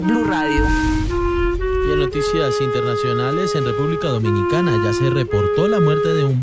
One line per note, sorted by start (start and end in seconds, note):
0.00 1.05 D#4
1.06 1.57 F4
1.57 2.10 F#4
2.11 4.21 G#4
4.22 5.27 F4
5.27 6.31 G#4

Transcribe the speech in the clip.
Blue Radio. Y en noticias internacionales, en República Dominicana ya se reportó la muerte de un